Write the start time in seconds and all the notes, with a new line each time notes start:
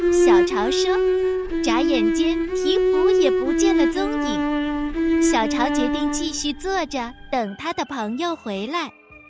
0.00 F4
0.48 F#4
1.50 E4
2.48 F#4
3.45 E4
3.94 D4
4.94 E4
5.40 D4